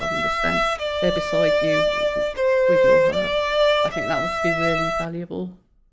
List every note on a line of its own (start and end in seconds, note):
0.00 0.78 E5
0.78 2.34 D5
2.36 3.12 C5
3.12 3.90 D5
3.91 5.05 E5